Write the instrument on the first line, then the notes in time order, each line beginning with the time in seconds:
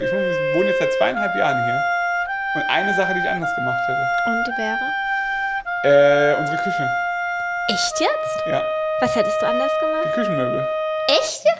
clarinet
0.00 C5
1.14 F5
2.26 G5
3.41 F5
4.48 G5
5.64 F5
7.89 D#5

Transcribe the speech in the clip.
Ich wohne jetzt seit zweieinhalb Jahren hier. Und eine Sache, die ich anders gemacht hätte. Und die wäre? Äh, unsere Küche. Echt jetzt? Ja, Was hättest du anders gemacht? die Küchenmöbel. Echt?